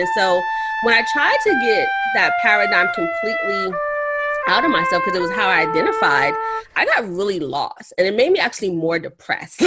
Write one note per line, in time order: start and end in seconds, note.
0.00 1.47 A5
1.47 2.21 G5
2.21 2.94 F5
2.94 3.68 E5
3.71 4.42 D5
4.42 5.16 C5
5.19 5.54 B4
5.54 6.65 A4